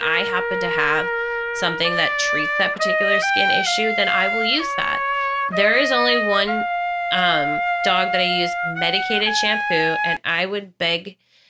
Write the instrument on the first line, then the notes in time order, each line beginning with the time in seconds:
trumpet
0.00 A#4
1.83 D5
2.78 D#5
3.22 G5
3.66 F5
4.58 C#5
5.52 D#5
6.47 F5
8.75 F#5
9.24 G#5